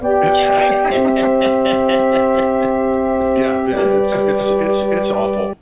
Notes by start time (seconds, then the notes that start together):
0.00 B3 G4 D5 G5
0.89 C4 C5 E5
3.71 G3 B4 D5